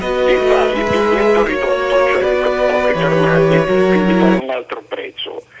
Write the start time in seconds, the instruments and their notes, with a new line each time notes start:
0.00 cello B3, viola F#4, violin B4 D#5
0.39 cello A3
0.73 cello G#3, viola G#4, violin E5
1.47 cello A#3, viola F#4, violin C#5
2.20 cello B3, violin B4 D5
2.94 cello E3, viola G4, violin C#5
3.65 cello F#3, viola F#4, violin A#4
4.05 viola E4